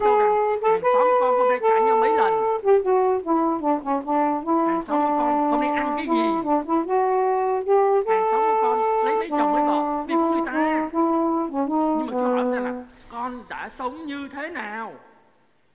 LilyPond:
\new Staff \with { instrumentName = "saxophone" } { \time 4/4 \tempo 4 = 149 gis'4. a'8 b'2 | a'2~ a'8 g'8 fis'4 | e'4 d'8 cis'8 d'4 e'4 | d'2. e'4 |
d'8 e'8 fis'2 g'4 | a'2. d'4~ | d'4 e'4 dis'4 e'4~ | e'8 cis'8 dis'4 b2 | }